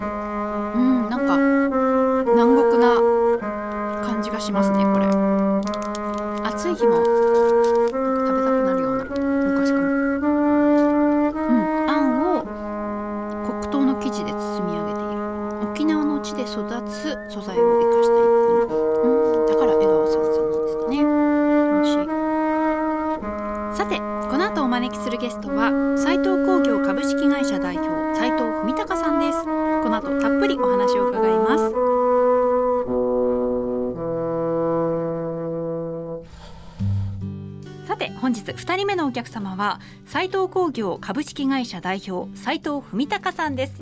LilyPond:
\new Staff \with { instrumentName = "bassoon" } { \time 4/4 \tempo 4 = 53 gis4 cis'8 c'8 ais4 gis4 | g4 gis4 ais4 c'4 | cis'4 d'4 dis'4 gis4~ | gis2.~ gis8 ais8~ |
ais8 dis2 d'4 dis'8~ | dis'8 gis2 cis'4.~ | cis'8 dis'4 e'8 dis'8 cis'8 b8 a8 | b4 b,4 e2 | }